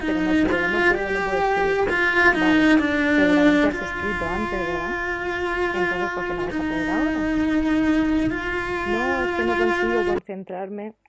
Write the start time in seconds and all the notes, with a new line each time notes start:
0.00 D#4
0.51 F4
0.94 G4
1.89 F4
2.33 D#4
2.78 D4
3.71 F4
6.50 D#4
8.30 F4